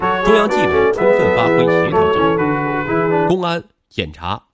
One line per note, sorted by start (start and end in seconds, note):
0.00 0.46 F#3
0.00 0.24 F#4
0.00 0.21 A4
0.00 0.48 C#5
0.21 0.48 E4
0.21 0.45 G#4
0.46 0.70 B3
0.46 0.71 D4
0.46 0.94 F#4
0.46 0.95 D5
0.71 0.95 A3
0.71 0.95 C#4
0.94 1.19 G#3
0.94 1.91 B3
0.94 1.18 B4
0.94 1.66 E5
1.19 1.42 F#3
1.19 1.42 A4
1.42 1.90 E3
1.42 1.89 G#4
1.66 1.90 D5
1.90 2.14 F#3
1.90 2.14 A3
1.90 2.62 A4
1.90 2.37 C#5
2.15 2.38 E3
2.15 2.38 C#4
2.37 2.85 D3
2.37 2.86 F#4
2.37 3.31 B4
2.65 2.71 G#4
2.71 2.83 F#4
2.84 3.31 E3
2.84 3.10 E4
2.84 3.31 G#4
3.10 3.31 D4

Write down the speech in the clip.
中央纪委充分发挥协调作用，公安、检察。